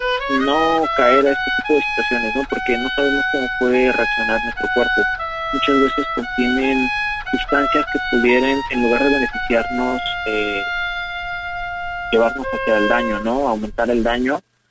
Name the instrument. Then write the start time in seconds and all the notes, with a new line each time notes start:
oboe
0.00 B4
0.19 C#5
0.39 D#5
0.83 E5
1.25 F#5
1.63 G#5
2.49 F#5
3.73 G#5
4.56 F#5
5.18 E5
6.22 F#5
6.62 G#5
7.25 F#5
7.47 E5
7.86 F#5
8.27 A#5
8.72 G#5
9.32 F#5
9.50 F5
12.42 C5